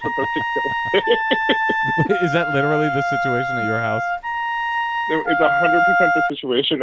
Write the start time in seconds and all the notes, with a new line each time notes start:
0.00 A#5
1.02 A5
2.08 F5
4.22 A#5
5.25 F5